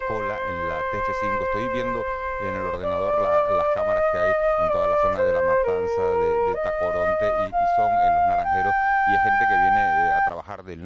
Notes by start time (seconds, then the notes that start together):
0.00 C5
2.82 D5
3.75 D#5
4.68 D5
5.16 C5
5.63 A#4
6.54 D#5
7.51 F5
8.44 G5